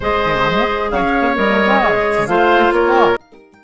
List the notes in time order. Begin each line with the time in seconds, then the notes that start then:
0.00 G#3 G#4 C5 D#5
0.90 C#4 C#5 F5
1.35 G3 A#4 D#5
1.82 G#3 G#4
2.27 A3 F4 C5 F5
2.71 A#3 A#4 C#5